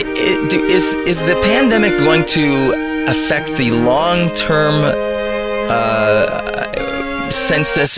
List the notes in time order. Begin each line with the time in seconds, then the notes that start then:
0.00 D#4 G4 A#4
1.14 C4 G#4 C5 D#5
1.69 D4 F4 A#4 F5
2.26 D#4 G5
3.39 D#3
3.93 G#3 C5 D#5
4.52 G#4
6.74 C#4 C#5 F5
7.32 C4 A#4 G5
7.60 A#3